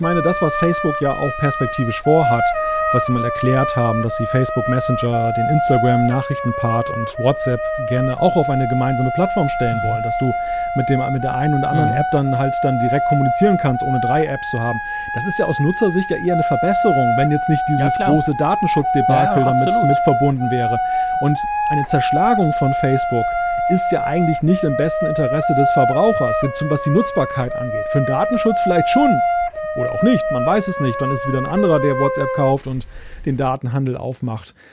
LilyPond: \new Staff \with { instrumentName = "flute" } { \time 4/4 \tempo 4 = 59 d''4 dis''4 f''8 dis''8 d''4 | dis''4 f''4 cis''4 dis''4 | f''2. fis''4 | f''4. fis''8 gis''2 |
f''4 fis''4 gis''8 fis''8 f''4 | fis''4 gis''8 fis''8 f''2 | dis''4 f''8 dis''8 cis''4 dis''4 | f''4 dis''4 cis''4 c''4 | }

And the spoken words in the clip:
meine, das, was Facebook ja auch perspektivisch vorhat, was sie mal erklärt haben, dass sie Facebook Messenger, den Instagram Nachrichtenpart und WhatsApp gerne auch auf eine gemeinsame Plattform stellen mhm. wollen, dass du mit dem mit der einen oder anderen mhm. App dann halt dann direkt kommunizieren kannst, ohne drei Apps zu haben. Das ist ja aus Nutzersicht ja eher eine Verbesserung, wenn jetzt nicht dieses ja, große Datenschutzdebakel ja, damit mit verbunden wäre. Und eine Zerschlagung von Facebook ist ja eigentlich nicht im besten Interesse des Verbrauchers, jetzt was die Nutzbarkeit angeht. Für den Datenschutz vielleicht schon, oder auch nicht, man weiß es nicht. Dann ist es wieder ein anderer, der WhatsApp kauft und den Datenhandel aufmacht.